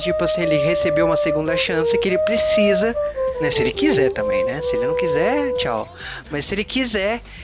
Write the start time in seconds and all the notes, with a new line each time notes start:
0.00 D#5
0.41 D5
1.45 C5
1.67 A#4
2.07 D#5
2.93 D5
3.14 C5
3.34 B4
3.52 A4
3.74 G4
4.15 C5
4.56 B4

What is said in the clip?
tipo assim, ele recebeu uma segunda chance que ele precisa, né, se ele quiser também, né? Se ele não quiser, tchau. Mas se ele quiser,